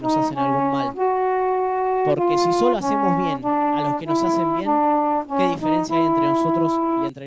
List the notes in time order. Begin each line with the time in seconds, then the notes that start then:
0.00 D#4
0.31 C#4
0.93 F#4
2.14 F4
2.76 C#4
3.39 D4
4.02 E4
4.62 D4
5.25 C#4
5.59 D#4
5.86 E4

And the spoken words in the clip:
nos hacen algún mal. Porque si solo hacemos bien a los que nos hacen bien, ¿qué diferencia hay entre nosotros y entre